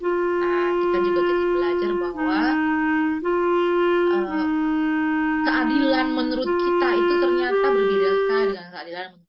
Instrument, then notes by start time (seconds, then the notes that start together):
clarinet
0.00 F4
2.13 D#4
3.21 F4
4.26 D#4
6.43 F4
7.47 G4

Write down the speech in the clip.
Nah kita juga jadi belajar bahwa uh, keadilan menurut kita itu ternyata berbeda sekali dengan keadilan